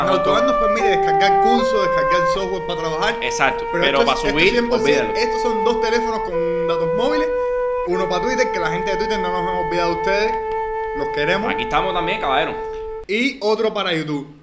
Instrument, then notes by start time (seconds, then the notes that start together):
flute
0.00 D5
0.79 G4
1.57 C5
2.38 A#4
4.76 A4
6.30 B4
7.91 A4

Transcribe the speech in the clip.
Autobahn Kong. nos permite descargar cursos, descargar software para trabajar. Exacto, pero, esto es- para subir, 100%, olvídalo. estos son dos teléfonos con datos móviles. Uno para Twitter, que la gente de Twitter no nos hemos olvidado de ustedes. Los queremos. Aquí estamos también, caballero. Y otro para YouTube.